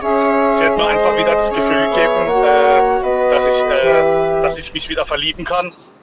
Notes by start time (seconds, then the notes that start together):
0.00 C#4 G#4 C#5 E5
0.76 G#3 C5 D#5
1.50 C#4 C#5 E5
1.90 B3
2.25 A#3 F#4 F#5
3.01 B3 B4 D#5
3.79 E3 G4 E5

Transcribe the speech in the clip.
Sie hat mir einfach wieder das Gefühl gegeben, äh, dass, ich, äh, dass ich mich wieder verlieben kann.